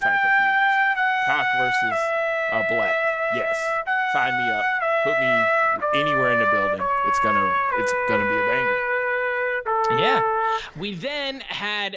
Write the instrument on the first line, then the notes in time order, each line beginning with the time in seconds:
trumpet
0.00 G5
0.95 F#5
1.91 E5
3.86 F#5
4.80 E5
5.81 D5
6.79 C#5
7.71 B4
9.66 A4